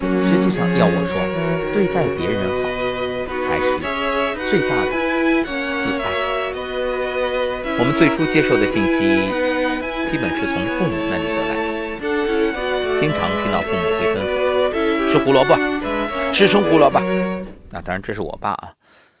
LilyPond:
<<
  \new Staff \with { instrumentName = "violin" } { \time 4/4 \tempo 4 = 110 fis'4 cis''2. | dis''2 b'4 e''4 | fis''4 gis''4 fis''4 e''4 | dis''2 e''4 fis''4 |
gis''4 fis''4 gis''2 | a''2 fis''2 | e''2 d''4 e''4 | fis''4 e''4 d''4 cis''4 | }
  \new Staff \with { instrumentName = "violin" } { \time 4/4 cis'4 gis'4 ais'2 | b'2 fis'4 cis''4 | b'2 cis''2 | b'2~ b'8 ais'8 b'4~ |
b'2. cis''4~ | cis''2 a'4 d''4~ | d''4 cis''4 b'4 a'8 g'8 | fis'4 b'8 cis''8 fis'8 gis'8 ais'4 | }
  \new Staff \with { instrumentName = "viola" } { \time 4/4 ais4 cis'4 fis'2~ | fis'2 dis'4 gis'4 | fis'4 e'4 cis'4 fis'4~ | fis'2 e'4 fis'4 |
e'4 dis'4 e'2~ | e'2 d'8 e'8 fis'4 | b'4 a'4 fis'4 e'4 | d'4. cis'8 d'8 e'8 fis'4 | }
  \new Staff \with { instrumentName = "cello" } { \time 4/4 fis4 f4 fis8 e8 dis8 cis8 | b,2 b4 cis'4 | dis'4 e'4 ais2 | b2 cis'4 dis'4 |
e'4 b4 e'8 dis'8 cis'8 b8 | a2 d'8 cis'8 b8 a8 | gis4 a4 b4 cis'4 | d'4 gis8 ais8 b4 fis4 | }
>>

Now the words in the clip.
实际上要我说，对待别人好才是最大的自爱。我们最初接受的信息。基本是从父母那里得来的，经常听到父母会吩咐吃胡萝卜，吃生胡萝卜。那当然这是我爸啊，